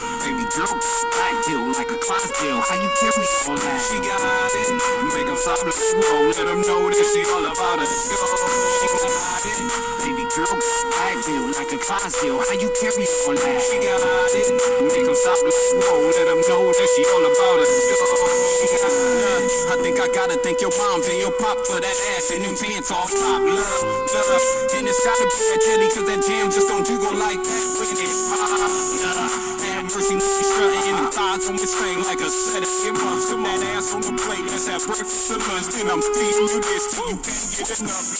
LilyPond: \new Staff \with { instrumentName = "violin" } { \time 4/4 \tempo 4 = 52 ais'2 cis''4 b'4~ | b'4 a'8 gis'4 ais'8 b'4 | ais'2~ ais'8 b'4.~ | b'1~ |
b'1 | g'8 c''4 b'8 a'8 g'4 fis'8~ | fis'2 g'4 fis'4~ | fis'2. gis'4 | }